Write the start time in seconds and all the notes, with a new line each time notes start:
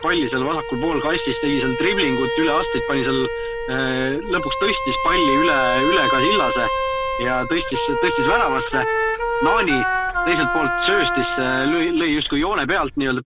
0.00 A#4
4.36 C5
7.72 A#4
8.70 A4
9.18 A#4
9.68 F#4
10.13 F4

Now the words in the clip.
palli seal vasakul pool kastis, tegi seal driblingut üle astmeid, pani seal äh,, lõpuks tõstis palli üle, üle Casillase ja tõstis, tõstis väravasse. Nani teiselt poolt sööstis, äh, lõi, lõi justkui joone pealt nii-öelda